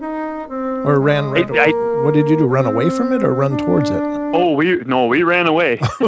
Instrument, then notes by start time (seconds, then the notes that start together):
bassoon
0.00 D#4
0.48 C4
0.99 G#3
1.49 A#3
2.48 C4
3.48 D4